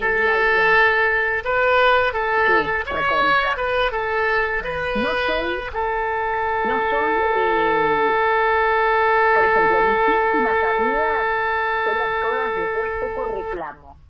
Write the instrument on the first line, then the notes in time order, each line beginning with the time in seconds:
oboe
0.00 A4
1.44 B4
2.13 A4
2.85 C#5
3.56 B4
3.91 A4
4.64 B4
5.73 A4